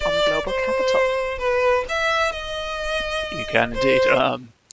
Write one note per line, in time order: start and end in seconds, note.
0.00 0.45 D5
0.46 1.38 C5
1.38 1.85 B4
1.89 2.32 E5
2.32 3.71 D#5
3.74 4.21 C5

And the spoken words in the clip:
on GlobalCapital. You can indeed. Um,